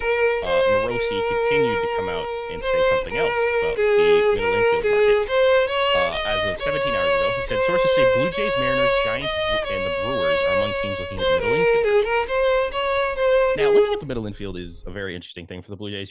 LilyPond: \new Staff \with { instrumentName = "violin" } { \time 4/4 \tempo 4 = 137 ais'4 c''4 ais'2~ | ais'2 c''4 ais'4~ | ais'8 gis'4. ais'4 gis'4 | c''4 cis''4 dis''4 cis''4~ |
cis''4 c''2 cis''4~ | cis''4 dis''4 cis''2~ | cis''4. c''8 ais'4 gis'8 ais'8 | c''4 cis''4 c''4 gis'4 | }